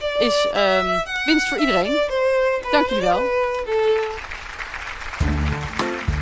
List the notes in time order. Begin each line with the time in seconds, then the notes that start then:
0.00 D5
0.55 E5
1.05 F#5
1.58 E5
1.84 D5
2.09 C5
2.64 B4
2.88 C5
3.01 D5
3.12 B4
3.66 A4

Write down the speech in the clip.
is, um, winst voor iedereen. Dank jullie wel.